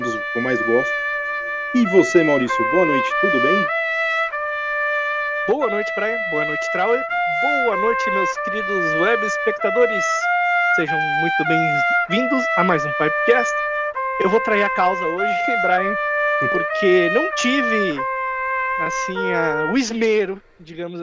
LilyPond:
\new Staff \with { instrumentName = "trumpet" } { \time 4/4 \tempo 4 = 97 d''2. e''4 | c''4 d''4 e''4 d''4~ | d''4 e''2~ e''8 f''8~ | f''8 c''4 d''2 e''8~ |
e''8 f''4 g''4 f''4 e''8~ | e''8 d''2 c''4.~ | c''8 f''4 d''4. dis''4 | d''4 c''2 ais'4 | }